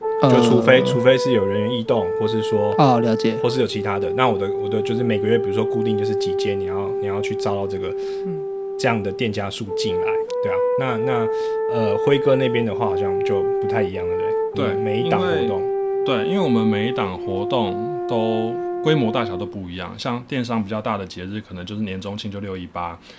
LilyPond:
\new Staff \with { instrumentName = "horn" } { \time 4/4 \tempo 4 = 98 a'4 b'2 a'4~ | a'2 g'2~ | g'1~ | g'2.~ g'8. a'16~ |
a'8. b'4 a'2~ a'16~ | a'8. g'2 a'4 g'16~ | g'1 | f'1 | }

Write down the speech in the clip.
就除非、呃除非是有人员异动，或是说哦，了解。或是有其他的。那我的我的就是每个月，比如说固定就是几间，你要你要去招到这个嗯这样的店家数进来，对啊。那那呃辉哥那边的话，好像就不太一样了，对对嗯每一档活动，对，因为我们每一档活动都规模大小都不一样，像电商比较大的节日，可能就是年中庆就六一八，